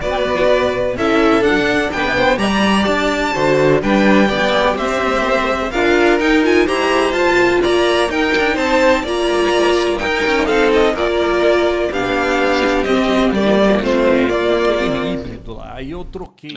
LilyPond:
<<
  \new Staff \with { instrumentName = "violin" } { \time 4/4 \tempo 4 = 126 d''2 e''4 fis''4 | g''4 ais''4 a''2 | g''2 e''2 | f''4 g''8 gis''8 ais''4 a''4 |
ais''4 g''4 a''4 ais''4~ | ais''4 g''4 f''8 dis''8 d''4~ | d''4 f''2 dis''4 | d''4 c''4 d''2 | }
  \new Staff \with { instrumentName = "violin" } { \time 4/4 b'2 a'2 | b'8 c''8 d''2 c''4 | b'4 d''4 c''2 | ais'2 c''2 |
d''4 ais'4 c''4 d''4~ | d''4 ais'4 a'4 ais'4~ | ais'4 g'2.~ | g'4 f'2. | }
  \new Staff \with { instrumentName = "viola" } { \time 4/4 fis'2 e'4 d'4~ | d'4 g'2 fis'4 | d'4 g'2. | f'4 dis'8 f'8 g'4 f'4~ |
f'4 dis'2 f'4~ | f'4 dis'2 f'4~ | f'4 d'2 c'4 | ais4 c'4 ais4 c'4 | }
  \new Staff \with { instrumentName = "cello" } { \time 4/4 b2 cis'4 d'4 | b4 g4 d'4 d4 | g4 b4 c'2 | d'4 dis'4 e'4 f'4 |
ais4 dis'8 d'8 c'4 ais4~ | ais4 dis'8 cis'8 c'4 ais4~ | ais4 b2 c'4 | g4 a4 ais2 | }
>>